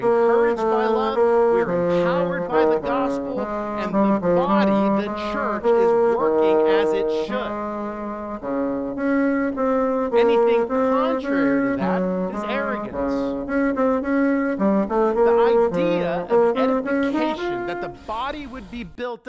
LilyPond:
\new Staff \with { instrumentName = "bassoon" } { \time 4/4 \tempo 4 = 107 ais4 a4 ais4 f4~ | f8 dis8 cis4 gis4 g8 f8 | g4 gis4 ais4 dis4~ | dis4 gis2 cis4 |
cis'4 c'4 ais4 c'4 | cis'4 fis4 gis4 cis4 | cis'8 c'8 cis'4 g8 a8 ais4 | f4 ais8 c'8 cis'8 dis'8 f'4 | }